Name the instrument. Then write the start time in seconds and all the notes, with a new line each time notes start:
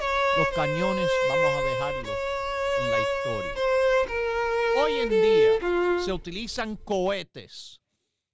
violin
0.00 C#5
0.51 C5
2.04 C#5
3.55 C5
4.08 A#4
5.09 A4
5.61 F4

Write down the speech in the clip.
los cañones vamos a dejarlo en la historia. Hoy en día se utilizan cohetes